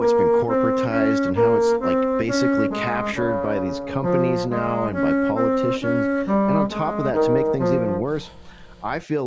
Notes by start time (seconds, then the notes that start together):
0.00 A#3
0.48 C4
0.88 C#4
1.35 A#3
1.79 C4
2.27 C#4
2.69 G#3
3.14 C#3
4.02 F3
4.50 G#3
4.92 C#4
5.34 C4
5.81 C#4
6.26 G3
6.69 G#3
7.12 D#3
7.58 F3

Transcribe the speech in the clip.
it's been corporatized and how it's like basically captured by these companies now and by politicians. And on top of that, to make things even worse, I feel